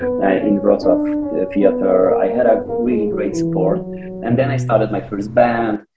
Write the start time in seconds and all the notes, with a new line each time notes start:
0.00 B3
0.39 C#4
0.82 D4
1.22 C#4
1.60 B3
2.05 A#3
2.44 B3
2.68 A#3
2.89 G#3
3.11 F#3
3.31 E3
3.68 F#3
4.29 B2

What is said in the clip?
uh, in wrocław the theater. I had a really great support. And then i started my first band